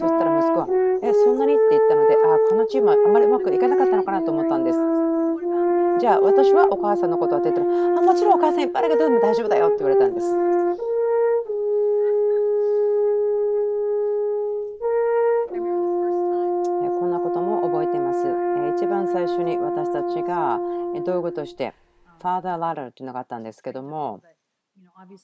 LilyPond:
\new Staff \with { instrumentName = "horn" } { \time 4/4 \tempo 4 = 89 e'4 fis'8 gis'8 a'2 | gis'4 fis'4 e'2 | f'4 g'4 f'2~ | f'4 ais'4 gis'8 g'8 f'4 |
ais'4 gis'2.~ | gis'2 ais'4 f'4~ | f'1~ | f'1 | }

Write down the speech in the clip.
そしたら息子は、え、そんなに？って言ったので、あ、このチームはあまりうまくいかなかったのかな？と思ったんです。じゃあ私はお母さんのことはって言ったら、あ、もちろんお母さんいっぱいあるけど、でも大丈夫だよって言われたんです。こんなことも覚えています。一番最初に私たちが道具として、ファーダーラダーというのがあったんですけども、